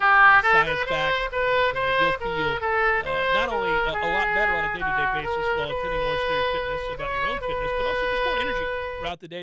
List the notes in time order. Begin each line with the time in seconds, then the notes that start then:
0.00 G4
0.42 A4
0.66 B4
0.86 C5
1.32 B4
1.74 C5
2.20 A#4
2.60 A4
3.05 C5
3.50 A#4
3.92 G#4
4.79 F#4
5.22 A#4
5.68 B4
6.98 C#5
7.41 B4